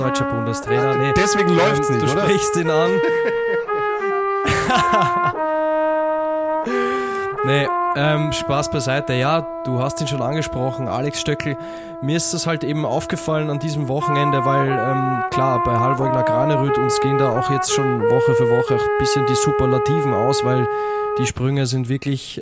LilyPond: \new Staff \with { instrumentName = "trombone" } { \time 4/4 \tempo 4 = 90 cis'4 gis'2. | ais'4. gis'8 g'4 f'4 | dis'2 g'4 gis'8 f'8 | e'1~ |
e'1~ | e'4 f'4 fis'4 f'4 | dis'4 gis'4 fis'8 gis'8 ais'4 | gis'1 | }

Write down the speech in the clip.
deutscher Bundestrainer. Nee, Deswegen läuft's ähm, nicht, du oder? Du sprichst ihn an. nee, ähm, Spaß beiseite. Ja, du hast ihn schon angesprochen, Alex Stöckel. Mir ist das halt eben aufgefallen an diesem Wochenende, weil ähm, klar, bei Halvogner Granerüth uns gehen da auch jetzt schon Woche für Woche ein bisschen die Superlativen aus, weil die Sprünge sind wirklich